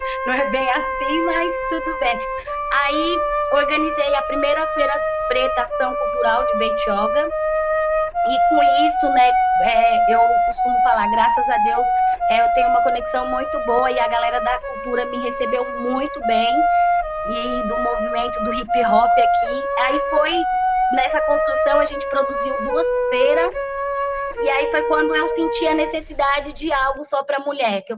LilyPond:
\new Staff \with { instrumentName = "flute" } { \time 4/4 \tempo 4 = 74 c''2. d''4~ | d''4 dis''2 d''4~ | d''4 dis''4 f''4 fis''4 | f''4 fis''8 ais''8 gis''8 fis''8 f''4 |
dis''2 cis''2 | f''4 dis''2 f''4 | cis''4 fis''4 dis''4 cis''4 | b'4 cis''4 ais'2 | }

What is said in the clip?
Não é bem assim, mas tudo bem. Aí organizei a primeira feira preta ação cultural de Beitioga. E com isso, né, é, eu costumo falar, graças a Deus, é, eu tenho uma conexão muito boa e a galera da cultura me recebeu muito bem e do movimento do hip hop aqui. Aí foi nessa construção a gente produziu duas feiras E aí foi quando eu senti a necessidade de algo só para mulher, que eu